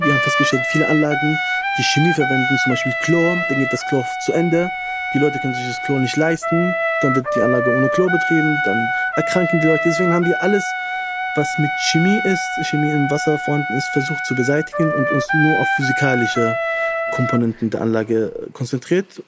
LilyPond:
\new Staff \with { instrumentName = "trumpet" } { \time 4/4 \tempo 4 = 110 d''4 e''4 fis''4 g''4 | fis''4 e''2 fis''4~ | fis''2.~ fis''8. e''16~ | e''4~ e''16 d''4. fis''4~ fis''16~ |
fis''8. e''2 fis''4~ fis''16~ | fis''1~ | fis''2. d''4 | g''4 fis''4 e''2 | }